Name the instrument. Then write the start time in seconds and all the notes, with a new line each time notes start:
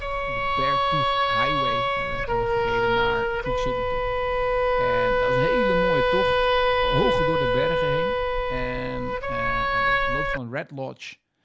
oboe
0.00 C#5
2.27 A#4
3.44 B4
9.22 C#5